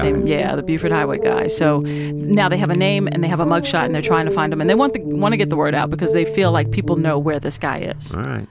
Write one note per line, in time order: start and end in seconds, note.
0.00 0.37 G3
0.37 0.77 F#3
0.81 1.18 G#3
1.18 1.57 A3
1.57 3.38 D3
3.42 3.59 D4
3.59 3.78 C#4
3.78 3.98 B3
4.04 4.22 A3
4.22 4.62 G3
4.62 5.02 A3
5.02 6.02 D3
6.02 6.42 A3
6.42 6.82 A2
6.82 7.22 D3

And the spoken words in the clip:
same. Yeah, the Buford Highway guy. So now they have a name and they have a mugshot, and they're trying to find him, and they want the want to get the word out because they feel like people know where this guy is. All right.